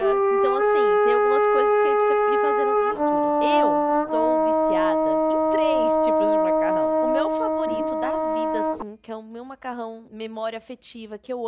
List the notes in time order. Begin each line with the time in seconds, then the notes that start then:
0.00 G4
0.58 G#4
2.95 D4
4.07 D#4